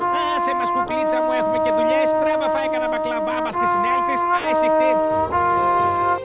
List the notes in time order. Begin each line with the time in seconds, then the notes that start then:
0.00 F4
0.87 D#4
3.53 F4
4.41 D#4
5.31 F4